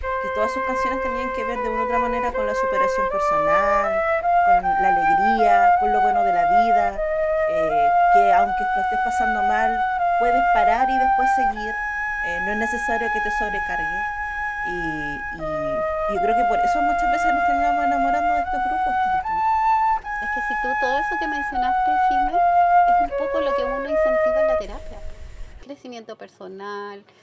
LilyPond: \new Staff \with { instrumentName = "flute" } { \time 4/4 \tempo 4 = 78 c''2 b'4 c''4 | d''4 e''8 f''8 g''4 f''8 fis''8 | f''4 dis''4 f''4 fis''4~ | fis''4 f''4 g''4 gis''4~ |
gis''1 | dis''4 f''2. | fis''4 a''4 gis''2 | fis''4 f''4 cis''4 dis''4 | }